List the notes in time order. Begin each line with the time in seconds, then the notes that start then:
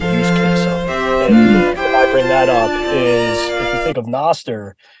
0.00 F3 A4 C5 F5
0.87 C4 G4 E5
1.29 D4 F4 F5
1.53 B4
1.75 E4 G4 C5 G5
2.19 F4 A5
2.45 E4
2.62 D4 D5
2.85 C4
3.05 A#3 A#5
3.49 F5